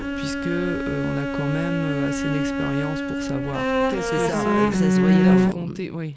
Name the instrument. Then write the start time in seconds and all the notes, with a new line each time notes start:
cello
0.00 C#4
3.54 C4
3.93 A#3
4.32 G#3
4.73 F#3